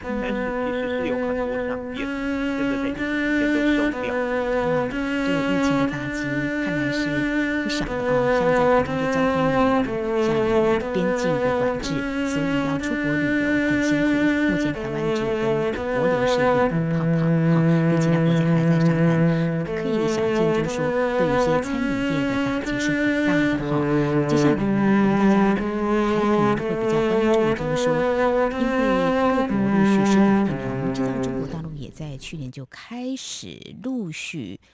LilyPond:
\new Staff \with { instrumentName = "cello" } { \time 4/4 \tempo 4 = 61 b2 cis'4 d'4 | b4 cis'4 d'2 | b4 c'4 a4 b4 | cis'4 d'2 a4 |
b4 e2. | a4 b4 cis'4 d'4 | d4 g4 gis4 a4 | b4 c'4 g4 c4 | }